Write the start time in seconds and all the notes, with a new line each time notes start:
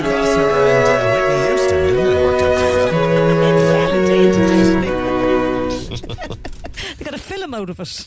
0.00 C#4 G#4 C#5 E5
0.50 B3
0.97 A#3 F#4
1.93 B3 B4 D#5
2.90 E3 G#4 C#5
3.90 F#3 F#4 A#4
4.36 E4
4.84 B2 D#4 F#4 B4